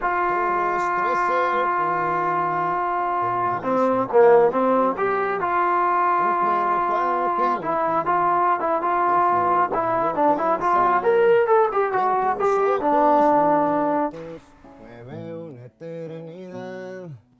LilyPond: \new Staff \with { instrumentName = "trombone" } { \time 4/4 \tempo 4 = 136 f'1~ | f'1~ | f'16 c'4 ais4 c'4 g'8.~ | g'16 f'2.~ f'8.~ |
f'4~ f'16 e'4 f'4~ f'16 e'8 | f'2 e'4 d'8 e'8 | f'4 ais'4 a'8 g'8 fis'4 | g'4 d'2. | }